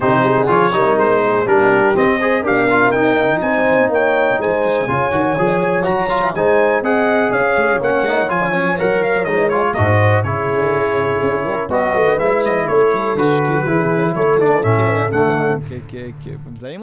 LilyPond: <<
  \new Staff \with { instrumentName = "trumpet" } { \time 4/4 \tempo 4 = 123 c''4 cis''4 c''4 ais'4 | dis''4 f''4 g''4 gis''4 | g''4 gis''2. | ais''4 gis''4 fis''4 f''4 |
fis''4 gis''4 fis''8 f''8 dis''8 cis''8 | dis''4 cis''2. | dis''4 e''8 dis''8 cis''4 b'4~ | b'4 cis''8 d''8 e''4 fis''4 | }
  \new Staff \with { instrumentName = "horn" } { \time 4/4 g'8 gis'4 ais'4 gis'8 g'4~ | g'8 c''8 ais'2 c''4 | cis''4 c''4 cis''2~ | cis''4 c''4 dis''4 cis''4~ |
cis''1 | c''4 gis'2~ gis'8 ais'8 | b'2 a'2 | gis'4 a'2. | }
  \new Staff \with { instrumentName = "trombone" } { \time 4/4 dis'4 f'8 dis'4. d'4 | c'8 gis'8 g'8 f'8 dis'2~ | dis'2 f'8 fis'8 gis'4 | fis'8 f'8 dis'4 gis'2 |
cis'8 dis'8 f'8 cis'8 ais'4 dis'8 f'8 | fis'4 e'2. | fis'4 e'2 fis'4 | e'4. d'8 cis'4 a4 | }
  \new Staff \with { instrumentName = "tuba" } { \time 4/4 c4 f8 g8 gis4 g4 | c'4 d'4 dis'4 c'4 | ais4 gis4 cis8 dis8 f4 | fis4 gis4 c'4 cis'4 |
ais4 f4 fis4 gis4 | gis,4 cis2 cis'4 | b8 a8 gis4 a4 d4 | e4 a4 a,4 d4 | }
>>